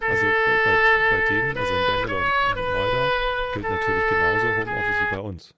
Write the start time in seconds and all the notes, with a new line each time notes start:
0.01 A4
1.55 B4
2.07 C#5
2.55 B4
3.62 A4
4.65 G#4